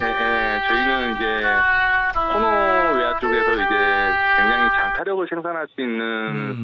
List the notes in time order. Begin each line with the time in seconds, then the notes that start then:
0.00 G4
1.42 F#4
2.14 E4
3.21 A4
3.57 G4